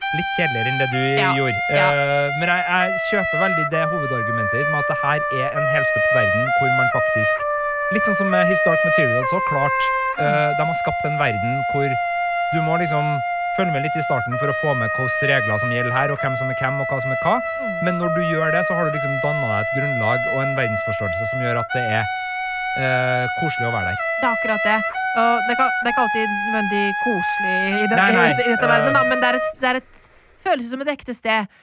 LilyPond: \new Staff \with { instrumentName = "trumpet" } { \time 4/4 \tempo 4 = 65 g''4 f''2 e''4 | d''2 dis''4 f''8 dis''8 | d''4 dis''4 c''4 f''4~ | f''2.~ f''8 dis''8~ |
dis''4. e''2 dis''8~ | dis''8 e''2. fis''8~ | fis''2 e''4 fis''4 | gis''2 fis''4 dis''4 | }